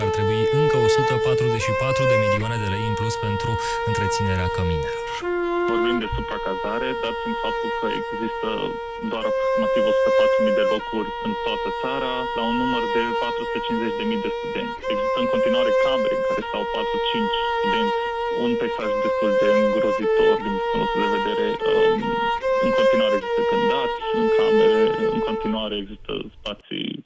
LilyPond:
\new Staff \with { instrumentName = "violin" } { \time 4/4 \tempo 4 = 75 a'2 c''4 ais'4~ | ais'2~ ais'8 f'4 ais'8~ | ais'2.~ ais'8 c''8~ | c''4. ais'2~ ais'8~ |
ais'2~ ais'8 c''4.~ | c''8 ais'2. c''8~ | c''4 a'8 ais'4. a'8 ais'8 | c''4 ais'4 a'2 | }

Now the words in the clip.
ar trebui încă 144 de milioane de lei în plus pentru întreținerea căminelor. Vorbim de supracazare, dat fiind faptul că există doar aproximativ 104.000 de locuri în toată țara, la un număr de 450.000 de studenți. Există în continuare camere în care stau 4-5 studenți, un peisaj destul de îngrozitor din punctul nostru de vedere. Um, în continuare există gândați în camere, în continuare există spații